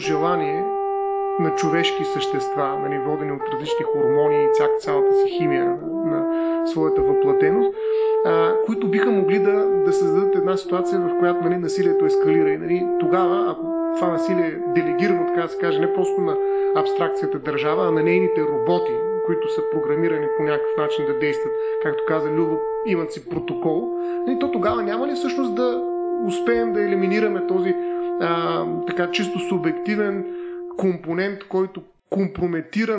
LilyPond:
\new Staff \with { instrumentName = "horn" } { \time 4/4 \tempo 4 = 62 g'2.~ g'8 a'16 ais'16 | a'4 g'8 f'8 e'4 g'4 | a'4 g'2 f'4 | g'4 f'4 e'4 f'4 |
g'2 a'2~ | a'1 | f'1~ | f'1 | }